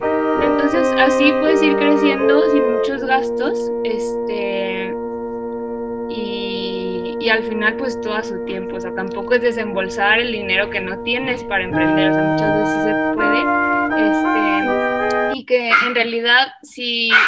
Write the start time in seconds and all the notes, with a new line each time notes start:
0.00 D#4 G4 A#4 D#5
0.38 D4
0.72 C4 C5
1.45 G3 A#4
2.17 A3 F4 C5
2.91 A#3 A#4 D5
11.70 D#3 D#4 G5
12.45 D#4
13.17 D4 F4 F5
13.89 D#4 G5
14.24 F4
14.62 B3 G4 D#5
15.00 G#4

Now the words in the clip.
Entonces, así puedes ir creciendo sin muchos gastos, este, y, y, al final, pues todo a su tiempo, o sea, tampoco es desembolsar el dinero que no tienes para emprender, o sea, muchas veces sí se puede, este, y que en realidad si